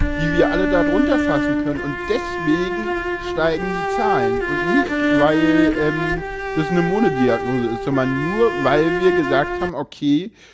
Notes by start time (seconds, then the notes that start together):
0.00 D4
1.76 F4
3.53 G4
4.40 F4
4.88 D4
5.28 D#4
5.74 F4
6.17 G4
7.93 F4